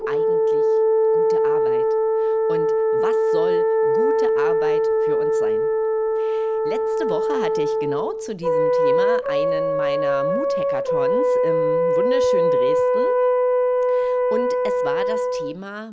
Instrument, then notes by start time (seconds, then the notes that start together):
horn
0.00 A4
8.41 B4
9.23 C#5
10.85 B4